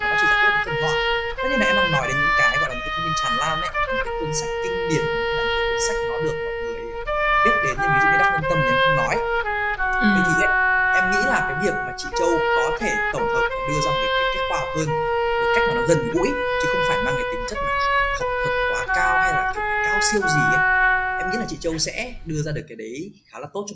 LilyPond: \new Staff \with { instrumentName = "oboe" } { \time 4/4 \tempo 4 = 89 gis'4 ais'4 c''4 d''4 | dis''4. d''16 c''16 ais'2~ | ais'2~ ais'8 d''4 g'8~ | g'8 c''4 ais'8 gis'8 fis'4.~ |
fis'2 ais'4 gis'8 ais'8 | c''2 ais'2 | b'2 cis''4 b'4 | fis'4 gis'4 fis'2 | }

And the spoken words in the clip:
và nó chỉ giải quyết được cái phần ngọn. Tất nhiên là em đang nói đến những cái gọi là những cái thông tin tràn lan ấy còn những cái cuốn sách kinh điển hay là những cái cuốn sách nó được mọi người à, biết đến như ví dụ như đắc nhân tâm thì em không nói ừ. vậy thì em, em nghĩ là cái việc mà chị châu có thể tổng hợp và đưa ra một cái, cái cách khoa học hơn một cách mà nó gần gũi chứ không phải mang cái tính chất là học thuật quá cao hay là kiểu phải cao siêu gì ấy em nghĩ là chị châu sẽ đưa ra được cái đấy khá là tốt cho